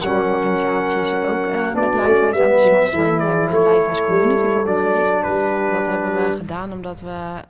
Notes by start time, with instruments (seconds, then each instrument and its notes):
0.00 tuba F#3, trombone C#4, horn A#4, trumpet F#5
1.73 tuba B3, trombone D4, horn F#4, trumpet D5
2.05 tuba A3, trombone C#4
2.32 tuba G3, trombone B3, horn B4, trumpet E5
2.62 tuba F#3
2.92 tuba E3, trombone E4, horn A4
3.19 horn G#4, trumpet D5
3.50 tuba A3, horn A4, trumpet C#5
4.09 tuba G3
4.66 tuba F#3, trombone D4, trumpet D5
5.23 tuba G3, horn G4, trumpet B4